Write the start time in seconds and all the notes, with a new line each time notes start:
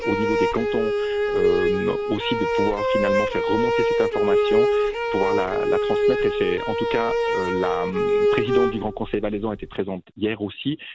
0.00 A#4
0.57 G#4
2.19 A#4
2.76 C5
3.30 A#4
4.11 G#4
4.93 A#4
5.49 G#4
6.57 A#4
7.92 G#4
8.47 G4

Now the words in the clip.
au niveau des cantons euh, aussi de pouvoir finalement faire remonter cette information, pouvoir la, la transmettre. Et c'est en tout cas la présidente du Grand Conseil valaisan était présente hier aussi.